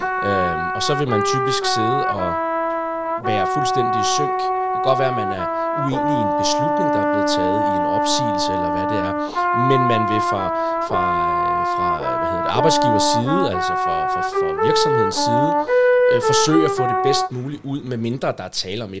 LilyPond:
\new Staff \with { instrumentName = "trombone" } { \time 4/4 \tempo 4 = 111 fis'2 g'4 fis'4 | e'2 fis'2~ | fis'2 e'4 d'4~ | d'1~ |
d'4~ d'16 f'2 e'8.~ | e'16 f'2 e'4 d'8.~ | d'8 cis'8 fis'4. g'8 a'4 | d'4 b'4 a'8 g'8 fis'4 | }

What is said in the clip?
Øhm, og så vil man typisk sidde og være fuldstændig i synk. Det kan godt være, at man er uenig i en beslutning, der er blevet taget i en opsigelse, eller hvad det er. Men man vil fra, fra, øh, fra hvad hedder det, arbejdsgivers side, altså fra, fra, fra virksomhedens side, øh, forsøge at få det bedst muligt ud, med mindre der er tale om et